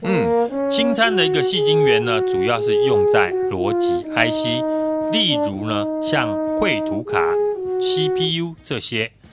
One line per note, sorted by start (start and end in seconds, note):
0.02 0.49 A#3
0.49 0.99 C#4
1.03 1.53 F#4
1.53 2.02 G#4
2.02 2.52 F#4
2.53 3.28 G#4
3.28 3.53 F#4
3.55 4.02 F4
4.02 5.27 D#4
5.27 5.52 D4
5.56 7.05 D#4
7.05 7.55 G#4
7.55 8.31 F#4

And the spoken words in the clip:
嗯，轻餐的一个细晶圆呢，主要是用在逻辑 IC，例如呢像绘图卡、CPU 这些。